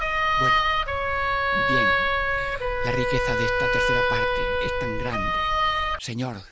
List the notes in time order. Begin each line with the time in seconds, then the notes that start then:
0.00 D#5
0.86 C#5
2.60 B4
5.11 D#5